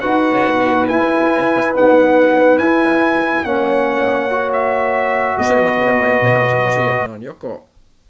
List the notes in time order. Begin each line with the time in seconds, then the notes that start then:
0.00 D#4 F#4 B4 F#5
0.87 E4 G#5
1.74 B3 D#4 F#5
2.58 E4 G#5
3.44 A#3 C#4 C#5 F#5
4.29 F#4
4.52 E5
5.37 B3 B4 D#5
6.21 B2